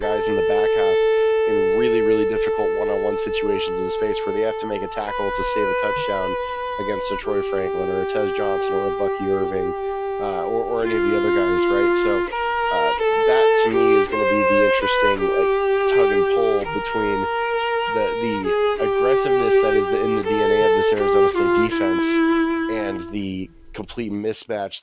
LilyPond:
\new Staff \with { instrumentName = "violin" } { \time 4/4 \tempo 4 = 83 a'1~ | a'2. b'4~ | b'2 g'2~ | g'2. f'4~ |
f'4 ais'4 a'4 g'8 c''8~ | c''8 b'8 g'2 ais'4~ | ais'4. gis'8 g'2 | a'4 g'8 f'8 e'2 | }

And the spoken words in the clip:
guys in the back half in really really difficult one on one situations in space where they have to make a tackle to save a touchdown against a Troy Franklin or a Tez Johnson or a Bucky Irving? Uh, or, or any of the other guys, right? So uh, that to me is going to be the interesting like tug and pull between the the aggressiveness that is the, in the DNA of this Arizona State defense and the complete mismatch